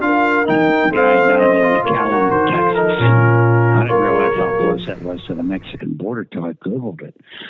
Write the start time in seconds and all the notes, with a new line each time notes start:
0.00 D4 F4 A#4 F5
0.44 D#4 G5
0.90 A3 C4 C5 F5
1.38 D#5
1.63 F4
1.83 A#3 A#4 C#5
2.10 F#4
2.30 D#3 C5
2.51 F3 F4 A4
2.74 D#4 A#4
2.98 A#2 C#4 F4
3.87 A#3 F4 A#4 C#5
4.07 G#3
4.33 F#3 A#3
4.55 F3 G#4